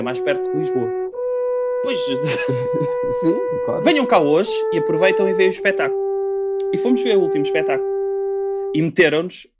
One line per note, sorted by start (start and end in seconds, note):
0.00 1.11 F#4
1.13 4.44 B4
4.44 5.55 A4
5.56 8.87 G4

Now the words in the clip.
mais perto que Lisboa. Pois, sim, claro. Venham cá hoje e aproveitam e veem o espetáculo. E fomos ver o último espetáculo. E meteram-nos